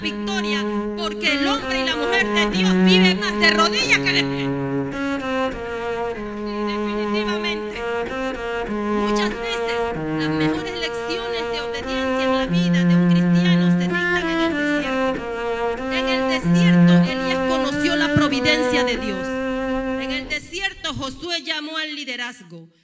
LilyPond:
\new Staff \with { instrumentName = "cello" } { \time 4/4 \tempo 4 = 95 gis2 cis'8 c'8 ais8 gis8 | fis4 gis4 cis4.~ cis16 cis'16~ | cis'16 c'8 ais4 gis2~ gis16~ | gis16 ais8 c'8 ais8 gis4 ais4 dis16~ |
dis8. ais2 c'4 f16~ | f2 f'8 e'8 d'8 c'8 | ais4 c'4 f4 c'4 | d'4 b4 c'2 | }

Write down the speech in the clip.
victoria, porque el hombre y la mujer de Dios vive más de rodillas que de pie. Tiene que ser así, definitivamente. Muchas veces las mejores lecciones de obediencia en la vida de un cristiano se dictan en el desierto. En el desierto Elías conoció la providencia de Dios. En el desierto Josué llamó al liderazgo.